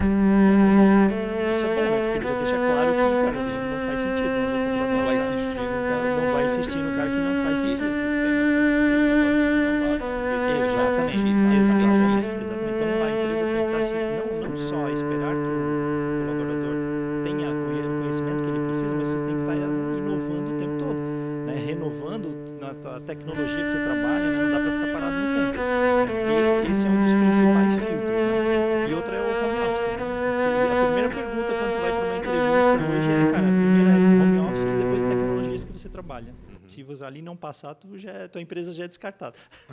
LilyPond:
\new Staff \with { instrumentName = "cello" } { \time 4/4 \tempo 4 = 54 g4 a4 b4 c'4~ | c'4 b4 cis'4 d'4~ | d'4 b4 g4 a4~ | a4 d2.~ |
d1~ | d4 d'4. cis'8 b8 a8 | g4 a4 ais4 b4 | ais4 b8 dis8 fis4 b,4 | }